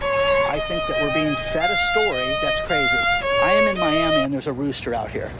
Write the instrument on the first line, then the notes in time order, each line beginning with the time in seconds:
violin
0.01 C#5
0.53 D#5
1.60 F5
2.12 D#5
2.68 F5
3.21 C#5
3.75 D#5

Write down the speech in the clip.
I think that we're being fed a story that's crazy. I am in Miami and there's a rooster out here.